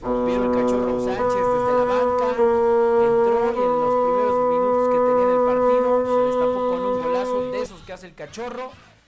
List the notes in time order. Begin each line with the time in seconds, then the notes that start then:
0.03 B2
1.16 B3
2.36 A#3
3.53 B3